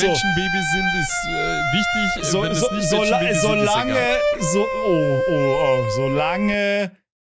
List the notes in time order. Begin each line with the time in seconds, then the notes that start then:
0.00 G5
1.09 F5
2.19 D#5
4.08 D5
4.38 C5